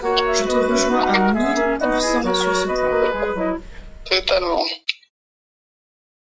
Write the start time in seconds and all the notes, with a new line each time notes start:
0.00 A#3 F#4 C#5 F#5
0.26 E5
0.44 B3 B4 D#5
0.67 C#4 E5
0.89 D#4 F#5
1.12 A#4
1.33 G#3 B3 G#4 E5
1.54 A#3 C#4
1.78 B3 D#4 F#4 D#5
2.01 E4 G#4
2.22 F#3 F#4 A#4 C#5
2.66 B3 B4 D#5
2.90 A#3
3.10 G#3 G#4
3.34 F#3 E4 D#5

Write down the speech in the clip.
je te rejoins à 1000% sur ce point. Totalement.